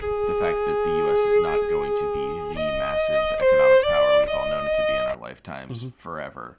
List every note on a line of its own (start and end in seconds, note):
0.00 2.55 G#4
2.55 3.40 D#5
3.40 3.83 C5
3.83 4.25 D5
4.27 5.13 D#5